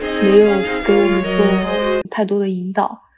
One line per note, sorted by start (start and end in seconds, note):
0.00 0.41 C4
0.00 0.40 D#4
0.00 0.81 G#4
0.00 0.42 D#5
0.43 0.63 C#4
0.43 1.23 F5
0.63 0.82 C4
0.63 0.83 D#4
0.82 1.03 A#3
0.82 1.23 F4
0.82 1.64 C#5
1.03 1.23 G#3
1.23 1.61 F#3
1.23 1.62 A#4
1.23 2.01 D#5
1.61 2.01 G#3
1.61 1.81 G#4
1.61 2.01 C5
1.81 2.01 F#4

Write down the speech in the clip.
没有给我们做太多的引导，